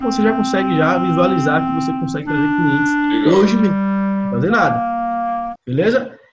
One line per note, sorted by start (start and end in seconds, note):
0.00 2.22 C4
2.23 3.34 D4
3.35 4.46 G3
4.47 5.56 A#3